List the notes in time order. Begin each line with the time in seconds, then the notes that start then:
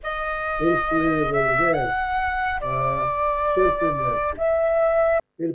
0.03 D#5
1.32 E5
1.73 F#5
2.60 D5
4.37 E5